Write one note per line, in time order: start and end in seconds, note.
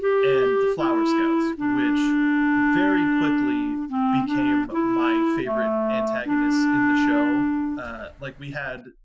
0.00 0.76 G4
0.76 1.54 E4
1.57 3.88 D4
3.88 4.26 C4
4.26 4.65 D4
4.71 5.43 E4
5.43 6.21 A3
6.25 7.81 D4